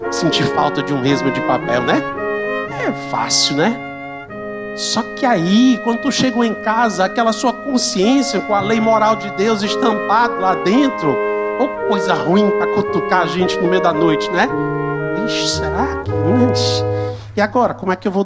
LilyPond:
<<
  \new Staff \with { instrumentName = "trumpet" } { \time 4/4 \tempo 4 = 112 ais'2 c''4 cis''4 | dis''4 f''2. | dis''1~ | dis''2. f''4~ |
f''2 dis''4 cis''4 | c''2 ais'4 c''4 | cis''4 dis''8 cis''8 c''4 ais'4~ | ais'2 gis'2 | }
  \new Staff \with { instrumentName = "horn" } { \time 4/4 f'4 fis'2 gis'8 f'16 gis'16~ | gis'1~ | gis'1~ | gis'1~ |
gis'2.~ gis'8 g'8 | gis'2 ais'4 gis'4~ | gis'4 ais'4 gis'2~ | gis'4 g'4 dis'2 | }
  \new Staff \with { instrumentName = "trombone" } { \time 4/4 cis'2 dis'4 cis'4~ | cis'8 c'8 cis'2. | c'1~ | c'2. cis'4~ |
cis'2 c'4 cis'4 | dis'1 | f'4 dis'2 f'4 | dis'4. cis'8 b2 | }
  \new Staff \with { instrumentName = "tuba" } { \time 4/4 ais8 gis8 fis4 f8 dis8 f8 cis8 | gis4 cis2. | gis1~ | gis2. cis'4 |
cis2 gis4 ais4 | gis2 g4 gis4 | g8 f8 g4 gis4 d4 | dis4 dis,4 gis,2 | }
>>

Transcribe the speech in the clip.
sentir falta de um resma de papel, né? É fácil, né? Só que aí, quando tu chegou em casa, aquela sua consciência com a lei moral de Deus estampado lá dentro, ou coisa ruim para cutucar a gente no meio da noite, né? Ixi, será que. E agora, como é que eu vou